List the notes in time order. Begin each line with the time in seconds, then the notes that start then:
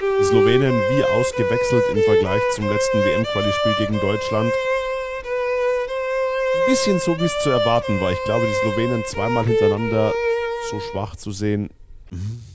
0.00 G4
0.66 C5
1.32 B4
1.94 A4
2.25 B4
2.61 C5
3.23 D5
3.92 C5
5.24 B4
5.87 C5
7.18 D5
7.81 C5
9.13 A#4
9.47 A4
9.77 A#4